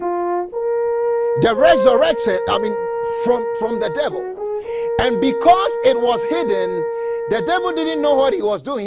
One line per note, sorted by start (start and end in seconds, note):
0.00 0.49 F4
0.52 1.54 A#4
1.54 2.04 C5
2.04 4.10 A#4
4.10 4.35 F#4
4.37 4.62 G#4
4.65 8.47 A#4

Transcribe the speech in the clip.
the resurrection, I mean, from, from the devil and because it was hidden, the devil didn't know what he was doing.